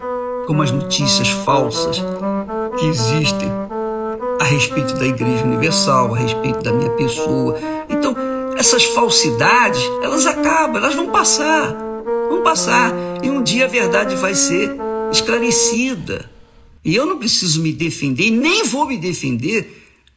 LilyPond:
\new Staff \with { instrumentName = "bassoon" } { \time 4/4 \tempo 4 = 122 b4 fis4 g4 d8 e8 | fis8 g8 a8 b8 a8 g4 a8~ | a8 b4 c'4 a4 g8~ | g8 a4 ais4 dis4 dis'8 |
d'8 c'4 ais2 b8~ | b8 c'8 d'8 dis'8 cis'8 a4.~ | a8 ais4 f2~ f8 | ais8 c'8 cis'4 a4 ais4 | }